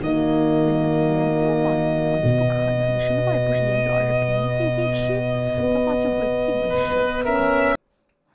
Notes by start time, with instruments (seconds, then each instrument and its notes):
0.00 tuba D#3, horn A#3, oboe F#4, violin D#5
2.23 tuba B2, horn B3
5.57 tuba B3
6.69 oboe B4
7.24 horn C#4, oboe A#4, violin E5